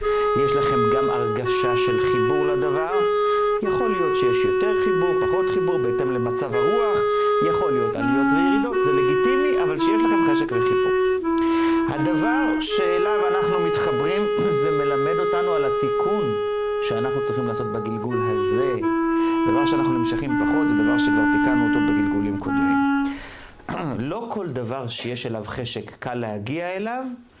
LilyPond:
\new Staff \with { instrumentName = "clarinet" } { \time 4/4 \tempo 4 = 83 gis'2 fis'2 | gis'4 fis'2.~ | fis'4 gis'2 cis'4 | fis'4. e'4 fis'4 e'8~ |
e'8 dis'4 gis'2~ gis'8~ | gis'1~ | gis'4 fis'4 e'2 | d'2. cis'4 | }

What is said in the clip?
יש לכם גם הרגשה של חיבור לדבר. יכול להיות שיש יותר חיבור, פחות חיבור, בהתאם למצב הרוח, יכול להיות עליות וירידות, זה לגיטימי, אבל שיש לכם חשק וחיבור. הדבר שאליו אנחנו מתחברים, זה מלמד אותנו על התיקון שאנחנו צריכים לעשות בגלגול הזה. דבר שאנחנו נמשכים פחות, זה דבר שכבר תיקנו אותו בגלגולים קודמים. לא כל דבר שיש אליו חשק קל להגיע אליו,